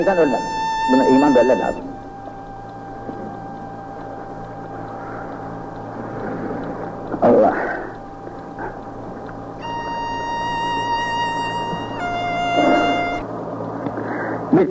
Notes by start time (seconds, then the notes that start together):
0.00 A5
1.79 G5
9.61 A#5
11.99 F5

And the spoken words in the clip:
insan ölmez. Buna iman böyle lazım. Allah. Bir